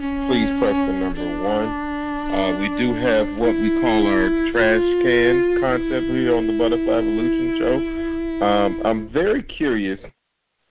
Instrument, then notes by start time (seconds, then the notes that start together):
viola
0.00 C#4
1.16 D4
3.42 E4
4.53 F4
5.68 E4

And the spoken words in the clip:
please press the number one. Uh, we do have what we call our trash can concept here on the Butterfly Evolution Show. Um, I'm very curious